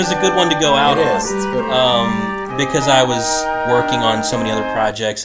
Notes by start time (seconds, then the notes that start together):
0.00 B3 D4 D5 G5
0.62 A3 E4 C5
0.90 F#4 A5
1.22 G3 G4 B4 A#5
1.56 A3 C5
1.86 G3 D5
2.47 C4 D#5 G#5
2.78 D4 D#4
3.08 D#4 A#4 G5
3.69 D4
4.29 C4 C5 G#5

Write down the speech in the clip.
was a good one to go out It on. is. It's a good one. Um, because I was working on so many other projects